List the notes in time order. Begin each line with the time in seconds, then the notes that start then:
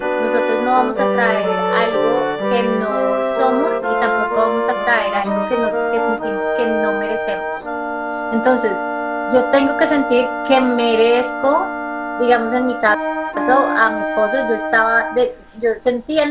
0.00 B3 D4 F#4 B4
0.74 A3
0.94 G3 G4 B4 D5
1.40 F#3 A4
1.67 B4
1.91 D3 G4 C5
2.15 F#4
2.38 G3 G4 B4
2.87 C4 C5 E5
3.34 A#3
3.80 A3 F4 F5
4.28 A#3 A#4 D5
4.75 G#3
5.23 G3 D#4 D#5
5.48 D#3
5.69 A#3 F5
5.94 D4
6.18 D#3 D#4 G5
7.60 A#3 D4 F5
12.86 D#4 G5
13.33 D4 F4 G#5
13.78 D#4 G5
13.85 D#4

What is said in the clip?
Nosotros no vamos a traer algo que no somos y tampoco vamos a traer algo que, nos, que sentimos que no merecemos. Entonces, yo tengo que sentir que merezco, digamos en mi caso, a mi esposo, yo estaba, yo sentía en